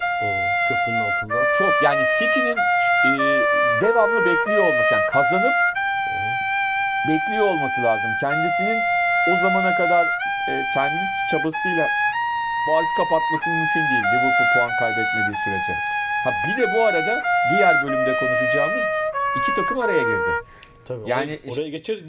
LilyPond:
\new Staff \with { instrumentName = "trumpet" } { \time 4/4 \tempo 4 = 94 f''2 d''4 dis''4 | f''4 d''4 ais'4 dis''4 | f''4 g''2.~ | g''4 f''2. |
g''2 gis''4 ais''4~ | ais''4 gis''4 f''4 fis''4 | gis''2 fis''4 f''4 | dis''2 cis''4 ais'4 | }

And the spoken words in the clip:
o köprünün altından. Çok yani City'nin e, devamlı bekliyor olması yani kazanıp bekliyor olması lazım. Kendisinin o zamana kadar e, kendi çabasıyla farkı kapatması mümkün değil. Liverpool puan kaybetmediği sürece. Ha bir de bu arada diğer bölümde konuşacağımız iki takım araya girdi. Tabii. Yani- oraya, oraya geçeriz.